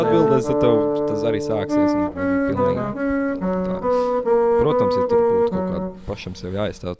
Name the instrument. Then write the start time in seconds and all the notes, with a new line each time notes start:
bassoon
0.00 A3
0.41 D3
1.67 D4
2.15 C#4
2.54 B3
2.74 G#3
2.94 C#4
3.40 F#3
3.80 B3
4.24 A#3
4.66 B3
5.08 A#3
5.50 F#3